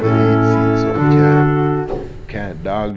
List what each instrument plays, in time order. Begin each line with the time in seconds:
0.00 double bass A2, clarinet C#4 A4, flute E4
0.93 double bass D3, clarinet D4, flute F#4